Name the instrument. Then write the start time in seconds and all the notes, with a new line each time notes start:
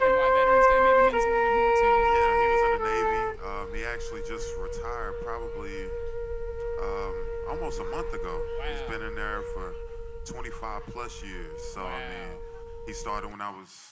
flute
0.00 C5
1.12 A#4
2.77 A4
3.32 A#4